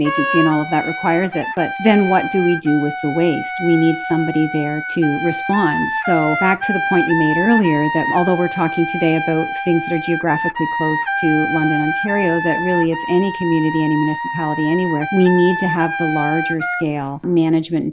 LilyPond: \new Staff \with { instrumentName = "trumpet" } { \time 4/4 \tempo 4 = 114 cis''4 fis''4. g''16 a''16 g''4~ | g''4 fis''2.~ | fis''4. g''4 a''4 f''8~ | f''8 g''4 a''4 ais''4 g''8~ |
g''2.~ g''8 a''8 | ais''4 g''2 a''4~ | a''8 ais''2.~ ais''8~ | ais''8 g''8 a''4 g''4. f''8 | }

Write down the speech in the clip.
Agency and all of that requires it. But then what do we do with the waste? We need somebody there to respond. So, back to the point you made earlier that although we're talking today about things that are geographically close to London, Ontario, that really it's any community, any municipality, anywhere, we need to have the larger scale management and